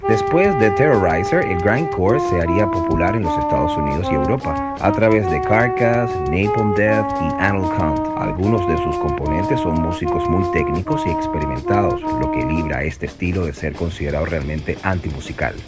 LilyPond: \new Staff \with { instrumentName = "saxophone" } { \time 4/4 \tempo 4 = 150 g'1~ | g'4 f'4 e'2 | d'2 c'4 cis'4 | dis'8 e'8 fis'2. |
gis'4 cis'2 dis'4~ | dis'4 f'2 dis'4~ | dis'4 f'2 dis'4~ | dis'4 f'4 dis'2 | }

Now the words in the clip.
Después de Terrorizer, el grindcore se haría popular en los Estados Unidos y Europa a través de Carcass, Napalm Death y Anal Cunt. Algunos de sus componentes son músicos muy técnicos y experimentados, lo que libra este estilo de ser considerado realmente antimusical.